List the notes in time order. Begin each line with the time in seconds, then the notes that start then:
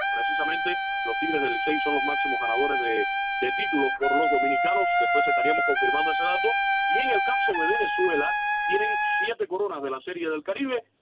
0.00 G5
4.01 F5
5.75 G5
7.52 G#5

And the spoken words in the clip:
Precisamente los Tigres del Licey son los máximos ganadores de, de títulos por los dominicanos. Después estaríamos confirmando ese dato. Y en el caso de Venezuela, tienen siete coronas de la serie del Caribe,